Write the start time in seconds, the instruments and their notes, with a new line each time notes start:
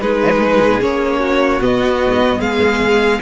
0.00 cello G#3, viola D#4, violin G#4 B4
0.80 cello A#3, viola C#4, violin C#5
1.19 violin F#4
1.61 cello B3, viola B3, violin D#5
2.39 cello G#3, violin G#4 F5